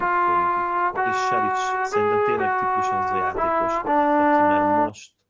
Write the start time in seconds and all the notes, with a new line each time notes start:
0.00 F4
0.96 F#4
1.92 G#4
2.38 F#4
3.37 E4
3.86 D4